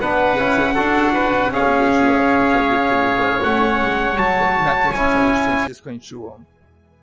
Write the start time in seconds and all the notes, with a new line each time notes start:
0.00 B3 D4 B4 F#5
0.37 C#4 E4
0.74 D4 F#4 A4
1.13 B4
1.50 C#4 G#4 C#5 F5
3.41 A3 C#4 F#5
3.81 G#3
4.16 F#3 F#4 A5
4.92 C#4 E4 G#5